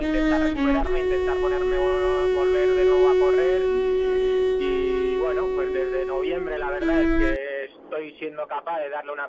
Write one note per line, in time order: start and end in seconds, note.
0.00 0.56 D#4
0.56 0.83 C#4
0.84 6.80 F#4
6.80 7.36 E4